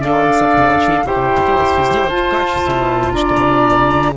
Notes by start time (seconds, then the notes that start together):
0.00 D4 A4 D5 F5
1.05 E4 G4 C5 G5
2.08 F4 A5
2.65 E4
3.11 D4 D5 A#5